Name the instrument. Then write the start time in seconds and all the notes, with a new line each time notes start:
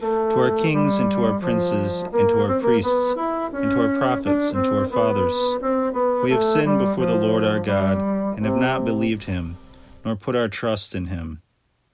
bassoon
0.00 A3
0.73 G3
1.41 F3
2.11 A#3
2.46 C4
2.62 A#3
2.82 B3
3.16 E4
3.52 C#4
4.24 D4
4.53 C4
4.90 B3
5.61 C4
5.93 B3
6.29 A3
6.64 G3
6.96 F3
7.66 G3
8.40 C3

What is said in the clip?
to our kings and to our princes and to our priests and to our prophets and to our fathers. We have sinned before the Lord our God and have not believed him nor put our trust in him.